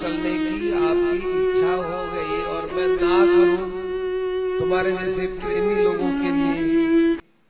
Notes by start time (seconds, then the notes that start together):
0.00 D#4
0.60 F4
1.19 F#4
1.79 G#4
2.70 F#4
2.98 F4
3.58 F#4
5.41 G#4
5.99 C#4
6.56 E4